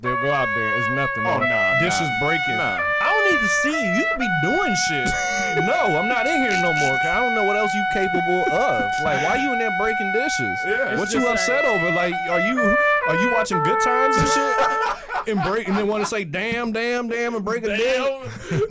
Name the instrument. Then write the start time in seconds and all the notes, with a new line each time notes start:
trumpet
0.04 C#5
1.40 E5
1.86 F#5
2.78 D5
3.72 E5
4.19 F#5
11.15 E5
12.11 F#5
12.31 E5
12.56 D5
13.01 B4
13.51 A4